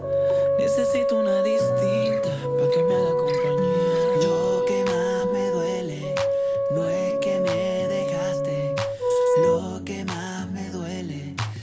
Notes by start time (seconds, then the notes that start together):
0.00 C#5
2.41 B4
6.00 C#5
9.00 B4